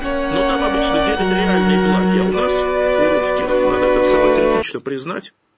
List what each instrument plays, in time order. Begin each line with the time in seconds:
0.00 cello A#3, viola C#4, violin C#5 F#5
0.59 violin D5
1.16 cello F#3, viola F#4, violin A#4
2.33 cello B3, violin B4 D5
3.45 viola D4, violin F#4 B4
4.08 cello A3